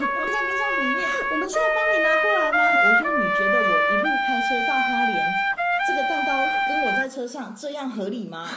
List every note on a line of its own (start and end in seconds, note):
0.00 1.49 C#5
1.52 2.51 D#5
2.51 3.02 F5
3.03 4.04 D5
4.04 5.55 G5
5.57 5.79 F5
5.79 7.05 G5